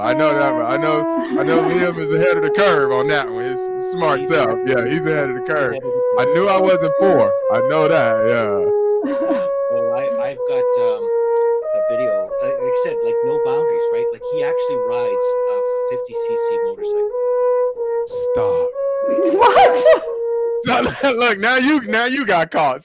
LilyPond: \new Staff \with { instrumentName = "horn" } { \time 4/4 \tempo 4 = 93 dis'4 e'4 fis'4 gis'4~ | gis'4 fis'2.~ | fis'4 b'4 cis''4. c''8 | cis''4 gis'4 cis''2 |
b'4 ais'4 dis''4 cis''8 b'8 | ais'2 b'2~ | b'4 ais'4 gis'8 b'4 ais'8 | b'4 cis''4 b'4 ais'4 | }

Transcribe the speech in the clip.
I know that. I know. I know Liam is ahead of the curve on that one. His smart he's self. Yeah, he's ahead of the curve. Of the curve. I knew I wasn't four. I know that. Yeah. Oh, I I've got um a video. Uh, like I said, like no boundaries, right? Like he actually rides a 50cc motorcycle. Stop. what? Look, now you now you got caught.